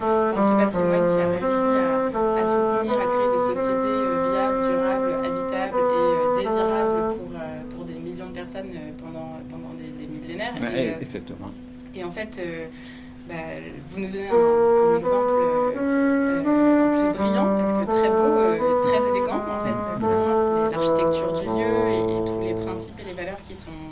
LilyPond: \new Staff \with { instrumentName = "bassoon" } { \time 4/4 \tempo 4 = 84 a8 g8 f4 c'4 a4 | b4 c'2. | b4 a4 b2~ | b1~ |
b1 | ais4 b4 cis'4 d'4 | g4 a4 b4 gis4 | a4 e4 a,2 | }